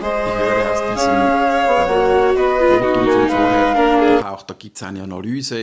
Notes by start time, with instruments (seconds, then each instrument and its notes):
0.00 bassoon G#3, viola G#4, violin C5, flute D#5
0.95 bassoon C#4, violin C#5, flute F5
1.66 bassoon B3
1.85 bassoon A#3, viola F#4, flute F#5
2.35 bassoon B3, violin B4, flute D#5
2.59 viola F4
2.81 viola D#4, violin F#4
3.04 bassoon A#3, flute G#5
3.28 bassoon G#3, violin B4, flute F5
3.75 bassoon A#3, viola D4, violin A#4
3.99 violin G#4